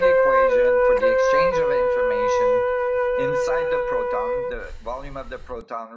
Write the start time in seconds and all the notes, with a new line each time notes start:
0.00 C5
0.48 B4
1.00 C5
1.51 B4